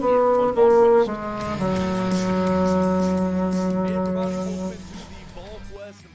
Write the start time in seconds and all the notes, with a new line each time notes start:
0.00 B3
0.55 A#3
1.05 G#3
1.58 F#3